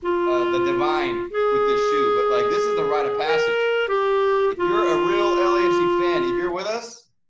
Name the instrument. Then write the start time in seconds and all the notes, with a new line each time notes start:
clarinet
0.02 F4
1.30 G#4
3.25 A#4
3.88 G4
4.57 F4